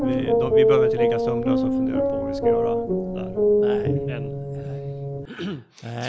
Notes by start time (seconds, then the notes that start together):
0.00 C4
0.27 A#3
0.49 A3
0.97 A#3
1.44 C4
1.94 C#4
2.42 A#3
2.87 F#3
3.35 G#3
3.85 C#3